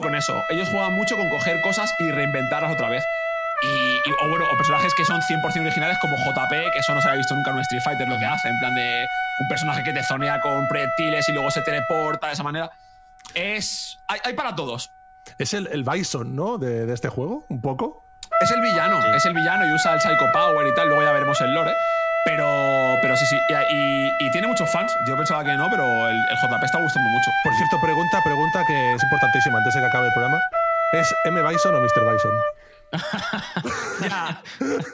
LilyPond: \new Staff \with { instrumentName = "trumpet" } { \time 4/4 \tempo 4 = 59 e''2.~ e''8 d''8 | cis''4 fis''4. e''8 fis''4~ | fis''2 e''2 | fis''1~ |
fis''2 e''4 fis''8 e''8 | d''4 e''2.~ | e''4 fis''4. g''8 a''4~ | a''8 g''8 fis''4 e''4 d''4 | }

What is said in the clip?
con eso. Ellos juegan mucho con coger cosas y reinventarlas otra vez. Y, o bueno, o personajes que son 100% originales como JP, que eso no se había visto nunca en un Street Fighter, lo que hace, en plan de un personaje que te zonea con proyectiles y luego se teleporta de esa manera. Es. Hay, para todos. Es el, Bison, ¿no? De, este juego, un poco. Es el villano, es el villano y usa el Psycho Power y tal. Luego ya veremos el lore. Pero, pero sí, sí. Y, tiene muchos fans. Yo pensaba que no, pero el, JP está gustando mucho. Por cierto, pregunta, pregunta que es importantísima antes de que acabe el programa. ¿Es M. Bison o Mr. Bison? ya.